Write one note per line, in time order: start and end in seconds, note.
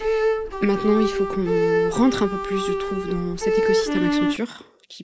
0.00 0.48 A4
0.51 1.46 G4
1.46 1.92 A4
1.92 3.37 G4
3.40 3.86 A4
3.86 4.34 D4